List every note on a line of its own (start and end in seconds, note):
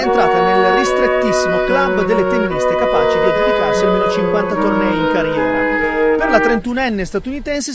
0.00 0.83 A#3
0.00 3.29 F#4
0.00 1.25 C#5
0.00 0.84 F#5
0.83 1.65 B3
0.83 1.67 D#5
1.25 2.07 B4
1.67 2.48 F#3
1.67 2.50 C#5
2.09 2.49 A#4
2.48 2.89 B3
2.48 4.55 B4
2.48 4.11 D#5
2.90 3.32 A#3
3.31 3.73 G#3
3.31 4.51 G#4
3.73 4.14 F#3
4.11 4.55 F3
4.11 4.94 C#5
4.51 4.95 G3
4.51 6.57 D#4
4.51 5.36 A#4
4.95 5.77 G#3
4.95 5.78 B4
5.36 6.18 G#4
5.78 6.61 D#3
5.78 6.60 A#4
6.19 6.60 G4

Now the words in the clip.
entrata nel ristrettissimo club delle tenniste capaci di aggiudicarsi almeno 50 tornei in carriera. Per la 31enne statunitense